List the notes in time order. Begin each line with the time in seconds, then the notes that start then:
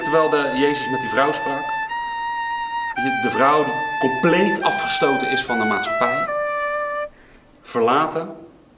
0.00 A5
1.88 A#5
2.95 G5
3.33 A5
4.60 G5
5.47 F#5
5.85 E5
6.27 D5